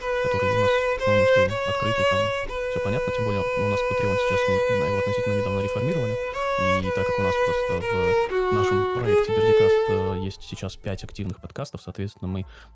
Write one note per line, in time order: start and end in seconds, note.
0.00 0.98 B4
0.99 1.48 C5
1.49 2.47 C#5
2.49 6.33 B4
6.33 6.82 C#5
6.82 7.80 B4
7.80 8.29 A#4
8.30 9.03 F#4
9.04 9.27 G#4
9.27 10.25 A4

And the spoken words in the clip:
который у нас полностью открытый, там все понятно, тем более у нас Patreon сейчас, мы его относительно недавно реформировали, и так как у нас просто в нашем проекте Бердикаст э, есть сейчас 5 активных подкастов, соответственно, мы